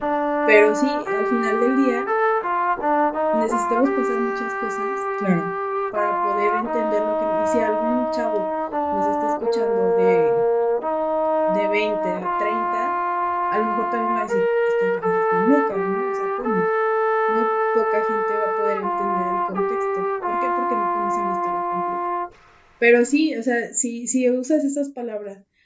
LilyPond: \new Staff \with { instrumentName = "trombone" } { \time 4/4 \tempo 4 = 86 d'4. g'4. a'8 f'8 | d'8 dis'8 f'8 g'2~ g'8~ | g'8 f'4 dis'2~ dis'8~ | dis'8 d'4 ais2 dis'8~ |
dis'4. f'2~ f'8~ | f'8 ais'4 a'4 g'4 a'8~ | a'2. f'4 | g'4 f'2. | }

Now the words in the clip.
Pero sí, al final del día necesitamos pasar muchas cosas. Claro. Para poder entender lo que... Y si algún chavo nos está escuchando de, de 20 a 30, a lo mejor también va a decir, estas viejas están locas, ¿no? O sea, ¿cómo? muy poca gente va a poder entender el contexto. ¿Por qué? Porque no conocen la historia completa. Pero sí, o sea, si, si usas esas palabras